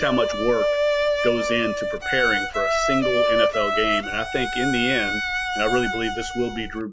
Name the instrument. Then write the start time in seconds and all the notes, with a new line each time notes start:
violin
0.00 D5
2.01 F#5
2.53 E5
3.02 D5
3.53 E5
4.02 F#5